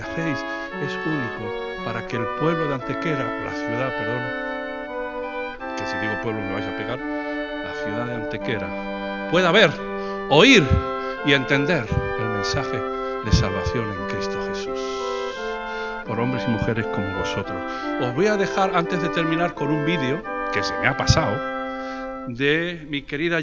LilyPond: <<
  \new Staff \with { instrumentName = "oboe" } { \time 4/4 \tempo 4 = 86 cis''2. d''4 | e''4 fis''2~ fis''8 g''8 | a''4 g''4 fis''2 | g''2 d''4 e''4 |
f''4 g''8 f''8 e''4 d''4~ | d''4 e''4 f''4 g''4 | f''4 e''4 c''4 d''4 | c''4 d''4 e''2 | }
  \new Staff \with { instrumentName = "oboe" } { \time 4/4 gis'4 a'4 cis''4 b'4 | a'2. b'4 | g'4 a'2. | b'2. c''4~ |
c''4 d''4. c''4. | b'4 c''2 b'4 | a'4 g'4. a'8 b'4 | a'4 g'2. | }
  \new Staff \with { instrumentName = "horn" } { \time 4/4 e'4 fis'2. | e'4 d'2. | e'2 d'2~ | d'2 g'2 |
a'4 g'2 a'4 | g'2 a'4 d'4 | c'8 d'8 e'8 f'8 g'4. f'8 | e'4 d'4 c'2 | }
  \new Staff \with { instrumentName = "bassoon" } { \time 4/4 cis4 fis8 gis8 ais8 fis8 b4 | cis'4 d'4 c'4 b4 | c'4 cis'4 d'4 d4 | g2. c'4 |
a4 b4 c'4 f4 | g4 c'8 b8 a4 g4 | a8 b8 c'8 d'8 e'4 d'4 | a4 b4 c'2 | }
>>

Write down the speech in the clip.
hacéis, es único para que el pueblo de Antequera, o la ciudad, perdón, que si digo pueblo me vais a pegar, la ciudad de Antequera, pueda ver, oír y entender el mensaje de salvación en Cristo Jesús, por hombres y mujeres como vosotros. Os voy a dejar, antes de terminar, con un vídeo que se me ha pasado, de mi querida